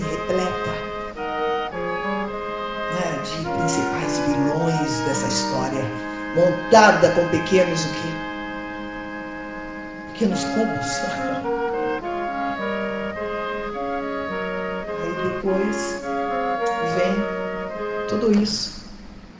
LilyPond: <<
  \new Staff \with { instrumentName = "flute" } { \time 4/4 \tempo 4 = 105 dis''2 fis''4 gis''4 | dis''2 f''8 fis''8 gis''4 | fis''8 gis''8 ais''4 gis''2~ | gis''1~ |
gis''2 f''2 | fis''4 f''4 dis''2 | f''8 dis''2~ dis''8 cis''4 | f''2 dis''2 | }
  \new Staff \with { instrumentName = "oboe" } { \time 4/4 c''2 dis''4 cis''4 | c''2 ais'4 b'8 ais'8~ | ais'2 c''2~ | c''1~ |
c''2 gis'2 | ais'8 c''8 cis''2 c''4 | cis''2 c''4 gis'4 | cis''2. c''4 | }
  \new Staff \with { instrumentName = "clarinet" } { \time 4/4 gis'2 ais'4 gis'4~ | gis'2 f'2 | dis'1~ | dis'1~ |
dis'2 cis'2~ | cis'8 dis'8 f'8 cis'8 ais'4 gis'4~ | gis'4 ais'4 gis'8 fis'8 f'4 | gis'4 ais'2 gis'4 | }
  \new Staff \with { instrumentName = "bassoon" } { \time 4/4 gis2 dis4 f8 g8 | gis2 cis'4 d'4 | dis'4 g4 gis2~ | gis1~ |
gis2 cis4 cis'8 c'8 | ais4 gis4 g4 gis4 | cis'4 fis4 gis4 cis4 | cis'8 c'8 ais8 gis8 fis4 gis4 | }
>>